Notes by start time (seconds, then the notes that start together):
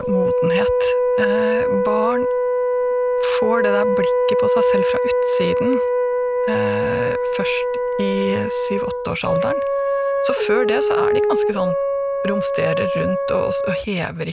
0.00 B4
9.23 C#5
10.37 G#4
11.54 C#5